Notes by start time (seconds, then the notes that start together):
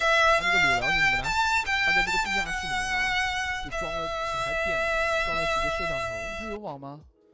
0.00 E5
0.40 F5
0.81 G5
1.23 A5
1.66 G5
2.06 A5
2.25 G5
2.45 F#5
3.71 E5